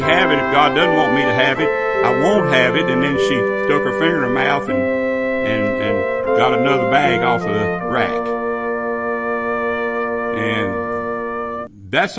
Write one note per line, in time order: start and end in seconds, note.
0.00 0.78 C4
0.00 0.76 E4
0.00 1.58 G4
0.00 0.78 C5
0.77 1.56 B3
0.77 1.55 D4
0.77 1.54 D5
1.54 1.93 A3
1.54 3.13 A4
1.54 3.11 C5
1.54 2.32 E5
1.93 2.32 G3
2.34 3.12 F3
2.34 4.67 D5
3.11 4.67 G3
3.11 6.24 G4
3.11 4.67 B4
4.67 5.84 C4
4.67 7.02 C5
4.67 6.22 E5
5.85 6.24 A#3
6.24 6.63 A3
6.24 7.01 C4
6.24 7.41 F5
6.63 7.02 G3
7.01 7.80 F3
7.01 11.67 F4
7.01 7.40 A#4
7.40 7.79 A4
7.40 7.80 D#5
7.80 11.67 A#3
7.80 11.67 A#4
7.80 11.67 D5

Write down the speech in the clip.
have it. If God doesn't want me to have it, I won't have it. And then she stuck her finger in her mouth and, and, and got another bag off of the rack. And that's